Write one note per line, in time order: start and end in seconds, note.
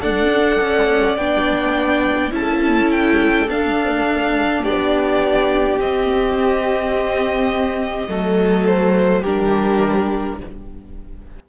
0.00 0.59 D4
0.00 1.15 A4
0.00 2.31 D5
0.00 1.16 F#5
0.60 1.17 C#4
1.16 2.31 B3
1.16 2.31 D4
1.16 2.31 G5
2.31 3.46 C#4
2.31 3.46 E4
2.31 4.62 A4
2.31 2.91 A5
2.91 3.48 G5
3.46 4.62 D4
3.46 5.80 D4
3.46 4.63 F5
4.62 5.79 B3
4.62 8.08 G4
4.62 5.79 D5
5.79 8.07 C4
5.79 8.08 C4
5.79 8.66 D#5
8.07 9.23 F#3
8.07 9.24 A3
8.07 9.21 A4
8.66 9.23 C5
9.21 10.40 G3
9.21 10.40 D4
9.21 10.36 G4
9.21 10.38 A#4